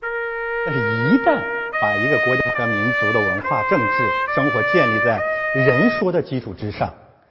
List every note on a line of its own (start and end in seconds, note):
0.02 1.72 A#4
1.72 2.54 D#5
2.54 3.40 D5
3.43 4.27 C5
4.27 5.12 D5
5.17 6.02 D#5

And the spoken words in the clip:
但是，一旦把一个国家和民族的文化、政治生活建立在人说的基础之上，